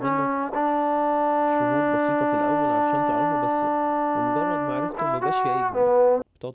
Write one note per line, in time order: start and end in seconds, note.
0.00 0.52 C#4
0.54 4.93 D4
4.97 5.21 E4
5.21 5.72 F#4
5.73 6.22 B3